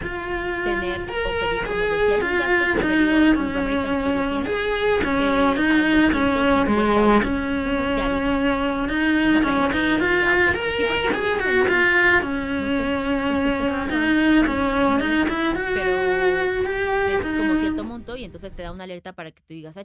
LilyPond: \new Staff \with { instrumentName = "cello" } { \time 4/4 \tempo 4 = 108 f'2 ais'4 gis'4 | f'4 dis'4 cis'2 | gis'4 cis'4 dis'4 cis'4 | gis4 cis'2. |
dis'4 cis'8 dis'8 f'4 ais'4 | gis'8 fis'8 f'4 cis'2~ | cis'4 dis'4 cis'4 dis'8 e'8 | fis'2 g'4 dis'4 | }